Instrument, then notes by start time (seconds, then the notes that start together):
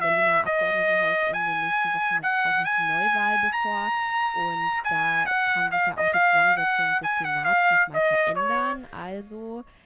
trumpet
0.00 E5
0.45 D#5
1.33 G#5
2.22 F#5
2.64 G#5
3.52 A#5
4.84 G#5
5.26 F#5
5.71 F5
5.97 D#5
6.13 F5
6.57 F#5
7.03 G#5
7.24 F#5
7.44 F5
7.93 D#5
8.35 C#5